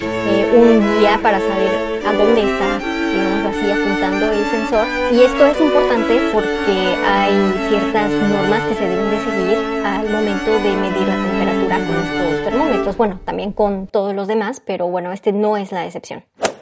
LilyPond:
<<
  \new Staff \with { instrumentName = "violin" } { \time 4/4 \tempo 4 = 149 cis''4. d''8 e''4 cis''4~ | cis''4 d''4 e''8 f''8 g''4~ | g''8. fis''4. g''8 a''4 g''16~ | g''8. fis''8 e''8 d''4 e''4 fis''16~ |
fis''4.~ fis''16 e''2 fis''16~ | fis''4.~ fis''16 e''2~ e''16~ | e''4 fis''2 e''4~ | e''4 fis''2 e''4 | }
  \new Staff \with { instrumentName = "violin" } { \time 4/4 a'2 b'4 a'4~ | a'4 g'2 a'4~ | a'2.~ a'8. b'16~ | b'8. cis''4 b'4. a'8.~ |
a'8. b'2 a'4~ a'16~ | a'1~ | a'2 b'2 | a'4. g'8 a'4. g'8 | }
  \new Staff \with { instrumentName = "viola" } { \time 4/4 e'1~ | e'4 d'4 c'8 d'8 e'4~ | e'8. d'2.~ d'16~ | d'8. cis'4 fis'4 e'4 d'16~ |
d'2~ d'8. cis'4 d'16~ | d'4.~ d'16 cis'2~ cis'16~ | cis'4 d'2. | cis'4 d'2 cis'4 | }
  \new Staff \with { instrumentName = "cello" } { \time 4/4 a,4 a4 gis4 a4~ | a4 b4 c'4 cis'4~ | cis'8. d'2 cis'4 b16~ | b8. ais4 b4 cis'4 d'16~ |
d'16 cis'8 b8 a8 g4 a4 d16~ | d4.~ d16 a2~ a16~ | a4 d'8 cis'8 b8 a8 g4~ | g4 fis8 e8 d4 a4 | }
>>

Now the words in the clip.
eh, un guía para saber a dónde está digámoslo así, apuntando el sensor. Y esto es importante porque hay ciertas normas que se deben de seguir al momento de medir la temperatura con estos termómetros. Bueno, también con todos los demás, pero bueno, este no es la excepción.